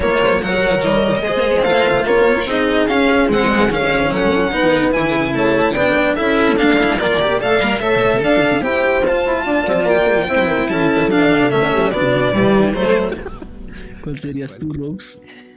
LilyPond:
<<
  \new Staff \with { instrumentName = "violin" } { \time 4/4 \tempo 4 = 146 cis''4 fis''4 dis''2 | f''4 cis''4 dis''4 f''4 | fis''4 f''4 fis''2 | gis''4 a''4 g''4 e''4 |
f''4 d''4 f''4 e''4 | f''4 g''4 a''2 | g''2 a''4 f''4 | e''4 d''2 c''4 | }
  \new Staff \with { instrumentName = "horn" } { \time 4/4 ais'8 c''8 cis''2 c''4~ | c''4 ais'4 gis'2~ | gis'2 a'4 b'4~ | b'4 cis''4 d''4 a'4~ |
a'4 ais'4 d''4 cis''4 | d''4 c''2 d''4~ | d''4 c''8 ais'8 a'2~ | a'8 g'8 fis'4 g'4 a'4 | }
  \new Staff \with { instrumentName = "cello" } { \time 4/4 f'4 ais'2 gis'4 | f'2 dis'4 cis'4 | gis4 cis'2 dis'4 | e'2 d'4 e'4 |
d'8 e'8 f'8 g'8 a'8 ais'8 a'4~ | a'4 g'4 f'2~ | f'4 e'2 d'4 | cis'4 d'4 g4 a4 | }
  \new Staff \with { instrumentName = "bassoon" } { \time 4/4 ais4 fis4 g4 gis4 | a4 ais4 c'4 cis'4 | c'4 cis'4 fis4 b4 | e4 a4 b4 cis'4 |
d'4 ais4 a8 g8 a4 | d'4 e'4 f'8 e'8 d'8 c'8 | ais4 c'4 cis'4 d'4 | a4 b4 e4 fis4 | }
>>